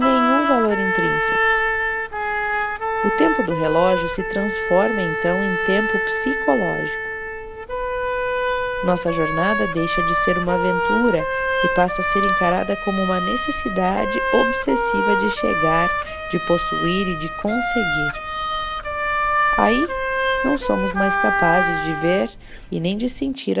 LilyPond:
\new Staff \with { instrumentName = "oboe" } { \time 4/4 \tempo 4 = 86 e'4 a'2 gis'4 | a'4 b'4 a'2~ | a'2. b'4~ | b'4 cis''4 d''4 ais'4 |
c''4 d''4 dis''2 | c''4 ais'4 d''4 dis''4~ | dis''4 f''4 dis''4 d''4~ | d''8 c''4 b'8 g'2 | }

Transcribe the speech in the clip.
nenhum valor intrínseco. O tempo do relógio se transforma então em tempo psicológico. Nossa jornada deixa de ser uma aventura e passa a ser encarada como uma necessidade obsessiva de chegar, de possuir e de conseguir. Aí não somos mais capazes de ver e nem de sentir